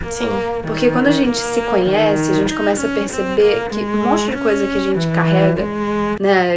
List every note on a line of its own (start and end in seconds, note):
0.02 0.64 A#3
0.64 1.25 D#3
1.25 1.85 A#3
1.85 2.47 D#3
2.48 2.77 D#4
2.77 3.08 C#4
3.12 3.40 C4
3.40 3.70 A#3
3.70 4.32 G#3
4.33 4.95 C#4
4.95 5.57 E3
5.58 6.18 G#3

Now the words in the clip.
Sim. Porque quando a gente se conhece, a gente começa a perceber que um monte de coisa que a gente carrega, né?